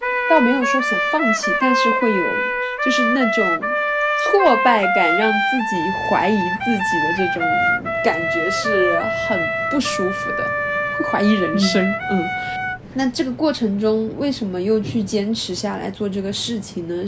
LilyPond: \new Staff \with { instrumentName = "trumpet" } { \time 4/4 \tempo 4 = 150 b'4. cis''8 d''4 e''8 d''8 | c''4 b'2 d''4 | e''4 d''2 c''4 | f''4 g''4 a''2~ |
a''8 g''8 a''4 g''8 f''4 e''8~ | e''4. d''4 e''4.~ | e''8 d''2.~ d''8~ | d''4 e''4 fis''2 | }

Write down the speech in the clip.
倒没有说想放弃，但是会有就是那种挫败感，让自己怀疑自己的这种感觉是很不舒服的，会怀疑人生。嗯那这个过程中，为什么又去坚持下来做这个事情呢？